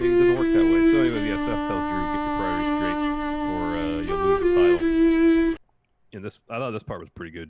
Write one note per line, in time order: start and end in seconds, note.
0.00 0.37 F4
0.38 1.12 E4
1.13 4.07 D4
4.07 4.42 G4
4.42 4.79 F4
4.80 5.54 E4